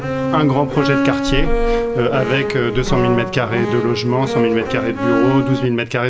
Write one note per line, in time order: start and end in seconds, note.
0.00 0.71 C4
0.75 1.44 C#4
1.44 2.14 A#3
2.16 2.87 G#3
2.87 3.56 F#3
3.56 4.25 G#3
4.25 4.60 A#3
4.65 4.95 C4
4.95 5.66 C#4